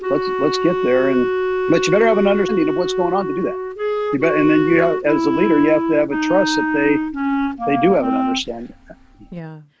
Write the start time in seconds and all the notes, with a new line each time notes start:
0.00 F#4
3.76 G#4
4.18 F#4
5.04 E4
6.07 D#4
7.11 C#4
7.57 A#3
7.97 C4